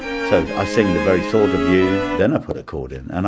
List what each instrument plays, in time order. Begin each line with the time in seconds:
0.00 cello A#3, viola C#4, violin A#4 G5
0.45 cello G#3, viola D#4, violin C5 G#5
1.30 cello C#4, viola C#4, violin G#4 E5
1.78 cello B3, viola D4, violin B4